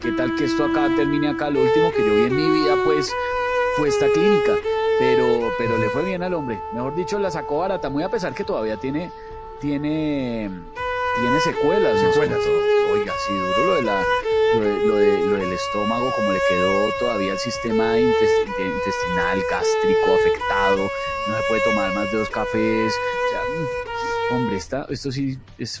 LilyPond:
\new Staff \with { instrumentName = "violin" } { \time 4/4 \tempo 4 = 78 e'2 a'8 gis'8 fis'4 | b'4 gis'4 a'4 b'4 | a'1~ | a'2 b'4 a'4 |
gis'4 cis''4 b'8 a'8 gis'4 | cis''2. a'4 | b'4. a'4 b'8 cis''4~ | cis''4 b'2 ais'4 | }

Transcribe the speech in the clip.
¿qué tal que esto acá termine acá? Lo último que yo vi en mi vida, pues, fue esta clínica. Pero, pero le fue bien al hombre. Mejor dicho, la sacó barata, muy a pesar que todavía tiene, tiene, tiene secuelas. nos Secuelas. contó. Oiga, sí, duro lo de la, lo, de- lo, de- lo del estómago, como le quedó todavía el sistema intes- intestinal, gástrico afectado, no se puede tomar más de dos cafés. O sea, mm, hombre, está, esto sí es